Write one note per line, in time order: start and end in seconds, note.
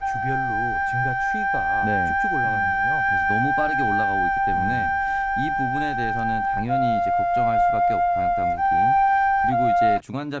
0.00 6.67 G5
6.67 8.56 F5
8.56 9.51 G5
9.51 9.99 F5